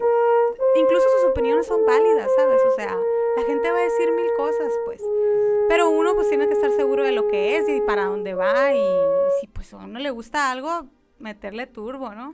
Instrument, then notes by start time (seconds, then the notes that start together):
horn
0.00 A#4
0.58 C5
1.36 A#4
1.67 A4
2.23 C5
2.81 A#4
4.98 G#4
8.33 C#5